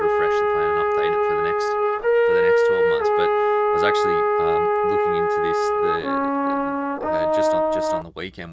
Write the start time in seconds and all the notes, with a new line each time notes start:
0.00 G#4
2.03 A#4
3.00 G#4
6.00 C#4
7.03 D#4